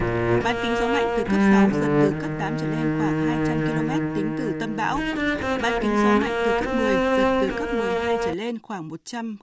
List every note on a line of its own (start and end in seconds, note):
0.00 0.41 A#2
0.41 1.25 A#3
1.28 1.70 G3
1.70 2.11 D3
2.11 4.96 D#3
4.97 5.16 D#4
5.16 5.37 D4
5.41 5.60 C4
5.60 5.81 A#3
5.81 6.21 G#3
6.21 6.63 A#3
6.64 7.49 C4
7.50 8.33 A#3